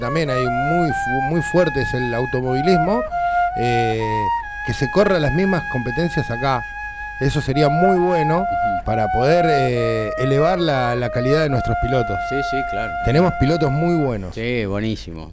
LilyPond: \new Staff \with { instrumentName = "flute" } { \time 4/4 \tempo 4 = 136 cis''8 dis''8 f''4 g''4 gis''4~ | gis''4. fis''8 f''8 dis''8 f''4 | fis''4 ais''4 gis''2~ | gis''1~ |
gis''4 f''4 gis''4 f''4 | fis''4 f''4 dis''2 | cis''4 dis''4 f''2~ | f''1 | }